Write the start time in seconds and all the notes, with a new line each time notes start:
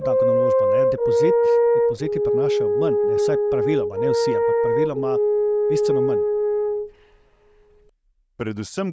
0.00 C5
0.97 A#4
1.99 G#4
3.93 A#4
4.92 G#4